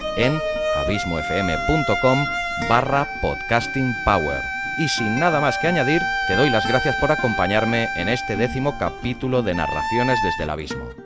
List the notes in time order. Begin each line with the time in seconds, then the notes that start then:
0.00 D#5
0.93 F5
2.85 G5
9.52 A5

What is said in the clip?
en abismofm.com barra podcasting power. Y sin nada más que añadir, te doy las gracias por acompañarme en este décimo capítulo de Narraciones desde el Abismo.